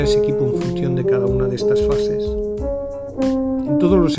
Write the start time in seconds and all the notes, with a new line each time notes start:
0.00 G#3
0.52 F3
1.02 G3
1.58 G#3
2.60 C#4
3.17 C4
3.66 D4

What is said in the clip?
a ese equipo en función de cada una de estas fases. En todos los